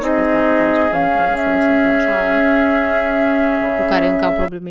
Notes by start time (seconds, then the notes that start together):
0.00 C4 D#4 G#4 D#5
0.91 C#4 F5
1.36 E5
3.61 C#3